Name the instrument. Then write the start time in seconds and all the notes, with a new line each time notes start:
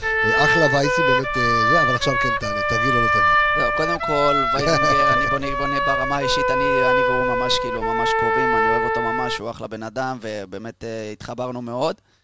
oboe
0.01 A4
0.82 B4
1.22 D5
2.00 C#5
2.41 D5
3.99 E5
4.60 D5
5.40 C#5
6.20 B4
7.80 A4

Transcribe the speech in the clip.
אה, אחלה וייסי, באמת אה, זה, אבל עכשיו כן תענה, תרגיל או לא תרגיל. זהו, קודם כל, וייזינגר, אני בונה, בונה ברמה האישית, אני, אני והוא ממש כאילו, ממש קרובים, אני אוהב אותו ממש, הוא אחלה בן אדם, ובאמת אה, התחברנו מאוד.